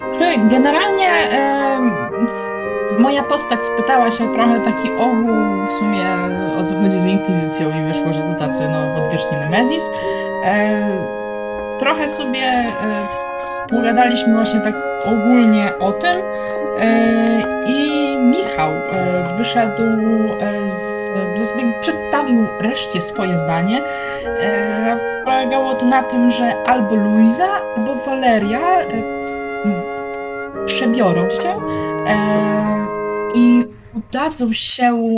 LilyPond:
<<
  \new Staff \with { instrumentName = "trumpet" } { \time 4/4 \tempo 4 = 57 c''4. d''8 dis''4 d''4 | c''4 f''4 g''2 | gis''4 ais''4 gis''2~ | gis''4 fis''4 f''4 dis''4 |
gis''4 f''2 dis''4~ | dis''2 f''4 g''4 | gis''2. f''4~ | f''4 dis''4 cis''4 c''4 | }
  \new Staff \with { instrumentName = "horn" } { \time 4/4 g'4 gis'4 ais'8 c''8 ais'4 | g'8 a'8 ais'2. | c''4 cis''4 c''2 | cis''4 dis''4 cis''4 c''4 |
dis''4 cis''2 c''4~ | c''2 cis''2 | c''2. gis'4~ | gis'4 ais'4 gis'8 g'8 gis'4 | }
  \new Staff \with { instrumentName = "trombone" } { \time 4/4 dis'4. f'8 g'4 f'4 | dis'4 f'4 dis'2~ | dis'1 | f'4 gis'2.~ |
gis'1~ | gis'2. ais'4 | dis'2. cis'4~ | cis'4. ais8 dis'2 | }
  \new Staff \with { instrumentName = "tuba" } { \time 4/4 c'8 ais8 gis4 g8 gis8 ais4 | c'4 d'4 dis'4. d'8 | c'8 ais8 gis8 g8 gis2 | cis'4 c'4 cis'4 gis4 |
c'4 cis'4 cis4 gis4~ | gis2 cis'4 ais4 | gis2. cis'4~ | cis'4 g4 dis4 gis4 | }
>>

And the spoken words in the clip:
Generalnie moja postać spytała się trochę taki ogół w sumie o co chodzi z Inkwizycją i wyszło, że to tacy no odwieczni Nemezis. E, trochę sobie e, pogadaliśmy właśnie tak ogólnie o tym e, i Michał wyszedł z, przedstawił reszcie swoje zdanie. Polegało to na tym, że albo Luiza, albo Valeria e, przebiorą się i udadzą się